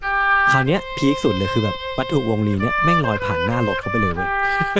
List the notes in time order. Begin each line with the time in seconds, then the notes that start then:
0.02 G4
0.65 C5
2.59 D5
3.03 C5
3.19 B4
3.50 C5
3.82 D5
4.15 G4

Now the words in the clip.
คราวเนี้ยพีคสุดเลยคือแบบวัตถุวงรีเนี้ยแม่งลอยผ่านหน้ารถเขาไปเลยเว้ย